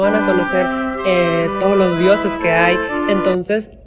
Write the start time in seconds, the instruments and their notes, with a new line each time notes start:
0.00 bassoon G3, clarinet D4, oboe G4, flute B4
0.46 bassoon C4, clarinet C4, flute E5
0.94 clarinet G4, oboe C5
1.42 bassoon G3, oboe B4, flute D5
1.91 bassoon G#3, clarinet E4, flute E5
2.38 bassoon A3, oboe A4, flute C5
2.88 bassoon D4, clarinet F4, flute D5
3.14 oboe B4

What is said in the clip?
van a conocer eh, todos los dioses que hay. Entonces,